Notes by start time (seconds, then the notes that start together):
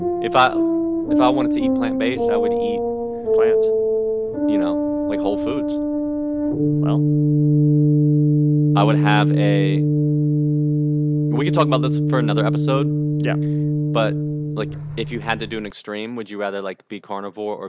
0.00 F4
0.51 E4
1.08 D4
1.59 C4
2.16 A#3
3.24 A3
4.33 D4
6.52 D3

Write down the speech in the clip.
if I if I wanted to eat plant based, I would eat Plants. you know like Whole Foods. Well, I would have a. We can talk about this for another episode. Yeah. But like, if you had to do an extreme, would you rather like be carnivore or